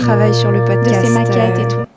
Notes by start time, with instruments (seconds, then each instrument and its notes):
0.00 tuba A#2, trombone A#3, horn F4, trumpet D5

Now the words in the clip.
travail sur le podcast. ses maquettes euh, et tout.